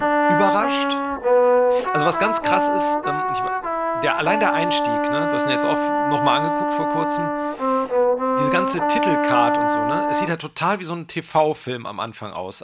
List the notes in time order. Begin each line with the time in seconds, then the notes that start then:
0.00 D4
0.59 C#4
1.23 B3
1.84 F#4
2.13 E4
2.42 D4
3.03 F#4
3.63 E4
4.23 D4
7.58 C4
7.88 B3
8.17 C4
8.78 D4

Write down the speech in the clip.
überrascht. Also was ganz krass ist, ähm, ich, der, allein der Einstieg, ne, du hast ihn jetzt auch nochmal angeguckt vor kurzem, diese ganze Titelcard und so, ne? Es sieht halt total wie so ein TV-Film am Anfang aus.